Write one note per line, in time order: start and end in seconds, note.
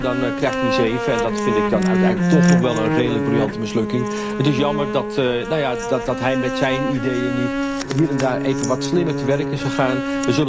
0.00 0.43 C#4
0.45 0.87 C4
0.87 1.28 A#3
1.28 1.72 G#3
1.73 2.17 F#3
2.18 2.61 F3
2.62 3.04 D#3
3.04 3.47 C#3
3.50 5.22 G#3
5.22 6.08 A#3
6.08 6.95 C4
6.96 7.83 C#4
7.85 9.58 C#3
9.58 10.43 C#4